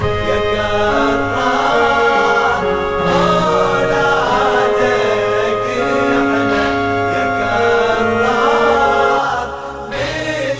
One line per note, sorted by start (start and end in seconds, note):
0.00 0.86 G#3
0.00 1.70 G#4
0.00 0.86 C5
0.00 0.87 D#5
0.87 1.28 C#4
0.87 4.29 C#5
0.87 2.57 F5
1.28 1.70 C4
1.70 2.13 A#3
1.70 2.56 A#4
2.14 2.57 G#3
2.57 3.00 F#3
2.57 3.43 G#4
2.57 3.43 C#5
3.02 3.42 F3
3.42 4.28 F#3
3.42 4.28 A#4
3.42 5.77 D#5
4.28 5.79 G#3
4.28 7.49 G#4
4.28 5.77 C5
5.77 7.08 C#4
5.77 7.91 C#5
5.77 9.19 F5
7.08 7.49 C4
7.49 7.92 A#3
7.49 8.80 A#4
7.92 8.37 A3
7.92 8.33 D#5
8.33 9.19 A#3
8.33 8.76 D5
8.77 9.19 G#4
8.77 9.19 C5